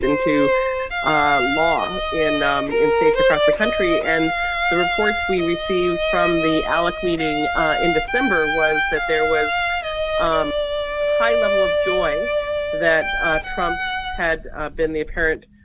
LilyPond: \new Staff \with { instrumentName = "violin" } { \time 4/4 \tempo 4 = 134 c''2 f''2 | dis''2 ais'4 c''8 d''8 | dis''4 f''2. | dis''1 |
f''2 g''2 | f''2 dis''4 d''4~ | d''1~ | d''4 g''4 fis''2 | }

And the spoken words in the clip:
into uh, law in um, in states across the country. And the reports we received from the ALEC meeting uh, in December was that there was um, a high level of joy that uh, Trump had uh, been the apparent